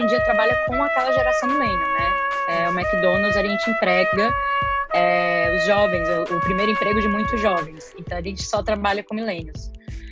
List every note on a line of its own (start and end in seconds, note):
0.00 0.70 D#5
0.71 1.06 E5
1.06 1.41 D#5
1.41 2.80 C#5
2.81 3.47 D#5
3.47 3.82 E5
3.86 4.16 D#5
4.16 4.86 C#5
4.90 6.29 D#5
6.29 7.68 C#5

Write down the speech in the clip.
em dia trabalha com aquela geração milênio, né? É, o McDonald's a gente emprega é, os jovens, o, o, primeiro emprego de muitos jovens. Então a gente só trabalha com milênios,